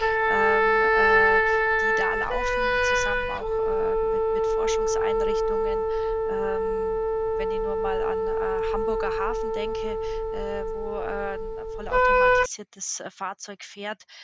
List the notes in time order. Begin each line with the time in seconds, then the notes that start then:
0.00 A4
2.30 B4
3.40 A4
11.91 B4